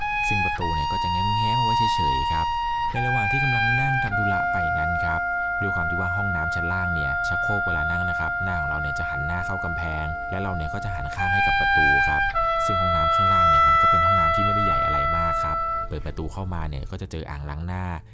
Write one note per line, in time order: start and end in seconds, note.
0.00 0.59 G#5
0.60 2.95 A#5
2.95 4.10 G5
4.10 11.16 F5
11.18 12.34 G5
12.34 15.87 E5